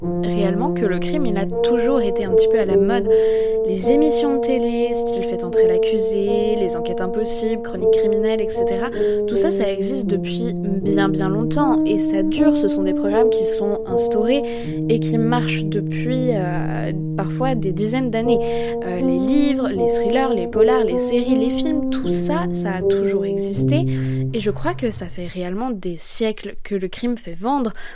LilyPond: \new Staff \with { instrumentName = "tuba" } { \time 4/4 \tempo 4 = 79 f2 ais4 a8 g8 | a4 ais2~ ais16 a8.~ | a16 ais2 a4 ais8 gis16~ | gis16 g4 f4 dis4 dis'8.~ |
dis'16 d'4 a4 ais4 dis8.~ | dis1 | ais4 c'4 ais4 a8 b8 | c'4 f4 g4 c4 | }